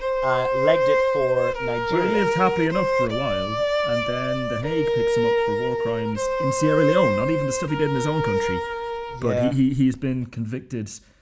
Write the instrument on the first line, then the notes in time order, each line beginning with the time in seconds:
violin
0.00 C5
1.54 A#4
2.70 C5
3.10 D5
4.62 A#4
6.15 C5
7.67 A#4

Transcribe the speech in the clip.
uh, legged it for Where Nigeria. he lived happily enough for a while, and then The Hague picks him up for war crimes in Sierra Leone. Not even the stuff he did in his own country, but Yeah. he, he he's been convicted